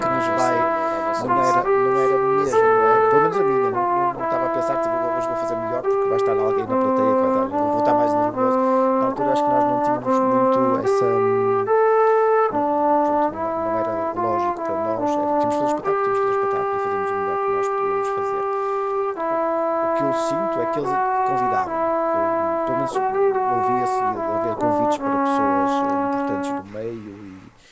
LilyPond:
\new Staff \with { instrumentName = "trombone" } { \time 4/4 \tempo 4 = 72 e'4. f'8 g'4 a'4 | g'8 f'8 e'2 g'4 | c'4 d'4 c'4 d'4 | c'4 g'4 a'4 d'4 |
e'4 f'8 e'8 d'4 g'4~ | g'2. e'4~ | e'4 fis'4 e'4. fis'16 g'16 | fis'4 e'8 d'8 cis'2 | }